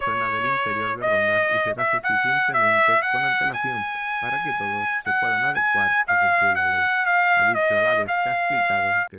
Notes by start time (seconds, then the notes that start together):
0.00 C#5
1.01 D#5
1.77 E5
2.03 F#5
2.53 E5
3.02 F#5
3.53 G#5
5.04 F#5
5.54 G#5
6.07 F5
6.55 F#5
7.05 F5
7.54 D#5
8.07 F5